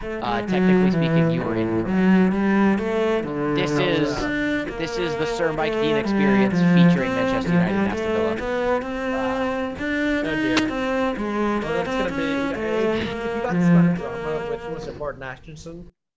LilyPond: \new Staff \with { instrumentName = "cello" } { \time 4/4 \tempo 4 = 129 a8 gis8 fis4 e4 a,4 | fis4 g4 a4 d4~ | d4 d'4 ais2 | a4 g4 f4 c'4 |
f8 g8 a4 b4 c'4~ | c'4 d'4 dis'4 c'4 | gis4 ais8 c'8 cis'4 a4 | ais4 f4 ais2 | }